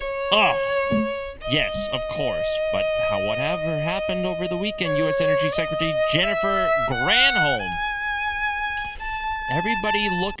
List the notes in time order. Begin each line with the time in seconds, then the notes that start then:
0.00 C#5
1.41 D#5
4.84 C#5
5.52 D#5
6.22 E5
6.91 F#5
7.59 G#5
8.99 A5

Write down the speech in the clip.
Oh, yes, of course. But how, whatever happened over the weekend, U.S. Energy Secretary Jennifer Granholm Everybody look